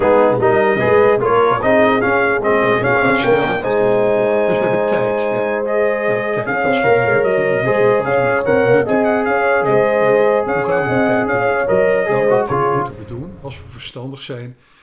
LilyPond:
<<
  \new Staff \with { instrumentName = "trumpet" } { \time 4/4 \tempo 4 = 149 gis'4 dis''2 cis''4 | dis''4 f''4 dis''4 f''4 | g''4 gis''2.~ | gis''2 dis''2 |
f''2 dis''2 | f''4 fis''4 gis''8 fis''8 f''4 | dis''2 f''8 fis''4. | f''4 dis''2 cis''4 | }
  \new Staff \with { instrumentName = "horn" } { \time 4/4 dis'4 ais'4 b'4 ais'4 | gis'1 | ais'4 c''2.~ | c''1 |
cis''2. c''4 | cis''2 dis''4 cis''4 | c''2 cis''4 dis''4 | cis''2 c''4 gis'4 | }
  \new Staff \with { instrumentName = "trombone" } { \time 4/4 b4 dis'4 gis'4 f'4 | dis'4 cis'4 c'4 cis'4~ | cis'4 dis'2.~ | dis'2 gis'2~ |
gis'4 ais'2 gis'4~ | gis'4 ais'4 gis'2~ | gis'1~ | gis'4 ais'4 gis'8 fis'8 f'4 | }
  \new Staff \with { instrumentName = "tuba" } { \time 4/4 gis4 g4 gis4 ais4 | c'4 cis'4 gis4 cis'8 c'8 | ais4 gis2.~ | gis1 |
cis'8 c'8 ais8 gis8 fis4 gis4 | cis'4 c'8 ais8 c'4 cis'4 | gis2 cis'4 c'4 | cis'4 fis4 gis4 cis4 | }
>>